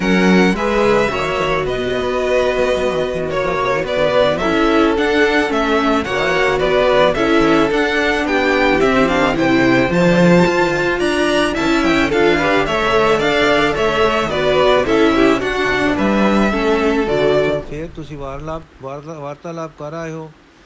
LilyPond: <<
  \new Staff \with { instrumentName = "violin" } { \time 4/4 \tempo 4 = 109 fis''4 e''2 dis''4~ | dis''2 cis''4 d''4 | e''4 fis''4 e''4 fis''4 | d''4 e''4 fis''4 g''4 |
e''8 f''8 g''4 a''2 | ais''4 a''8 g''8 f''4 e''4 | f''4 e''4 d''4 e''4 | fis''4 e''2 d''4 | }
  \new Staff \with { instrumentName = "violin" } { \time 4/4 ais'4 b'4 cis''4 b'4~ | b'2 cis''4 b'4 | a'2. cis''4 | b'4 a'2 g'4~ |
g'4 c''2. | d''4 e''4 a'8 b'8 cis''4 | d''4 cis''4 b'4 a'8 g'8 | fis'4 b'4 a'2 | }
  \new Staff \with { instrumentName = "viola" } { \time 4/4 cis'4 gis'4 fis'2~ | fis'1 | e'4 d'4 cis'4 fis'4~ | fis'4 e'4 d'2 |
c'8 d'8 e'4 f'2~ | f'4 e'4 f'8 g'8 a'4~ | a'2 fis'4 e'4 | d'2 cis'4 fis'4 | }
  \new Staff \with { instrumentName = "cello" } { \time 4/4 fis4 gis4 ais4 b4~ | b2 ais4 b4 | cis'4 d'4 a4 ais4 | b4 cis'4 d'4 b4 |
c'4 c4 f4 f'4 | d'4 cis'4 d'4 a4 | d'4 a4 b4 cis'4 | d'4 g4 a4 d4 | }
>>